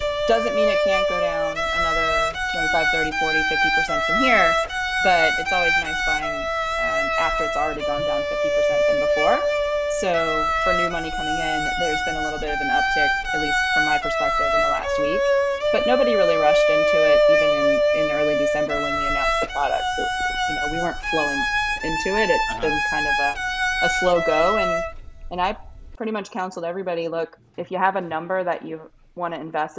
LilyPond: \new Staff \with { instrumentName = "violin" } { \time 4/4 \tempo 4 = 77 d''2 e''4 fis''4 | g''4 e''4 fis''4 g''8 fis''8 | e''2 d''2~ | d''4 e''4 fis''2 |
g''4 fis''4 e''4 cis''4 | d''1 | e''4 fis''2 gis''4 | a''4 gis''4 fis''4 e''4 | }